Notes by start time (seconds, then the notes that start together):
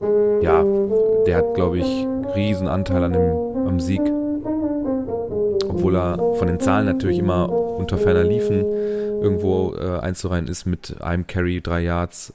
0.01 G#3
0.46 G3
0.89 A3
1.32 A#3
1.78 C4
2.22 C#4
2.88 C4
3.10 A#3
3.54 C4
3.96 D4
4.44 D#4
4.62 D4
4.84 C4
5.07 A#3
5.30 G#3
5.51 G3
5.73 F3
6.17 A#3
6.59 C4
7.05 F3
7.49 A#3
7.94 G#3